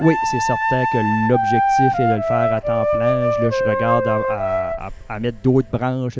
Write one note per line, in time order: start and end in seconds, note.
0.00 1.31 A5
1.32 1.93 G5
1.93 2.15 F5
2.16 2.60 E5
2.63 3.50 D5
3.50 4.37 C5
4.37 4.80 E5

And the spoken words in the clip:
Oui, c'est certain que l'objectif est de le faire à temps plein. Je- Là, je regarde à, à- à- à mettre d'autres branches.